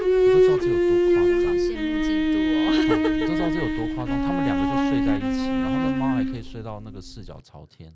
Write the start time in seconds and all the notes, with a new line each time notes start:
0.00 F#4
0.60 F4
1.74 D#4
4.05 C#4
5.19 C4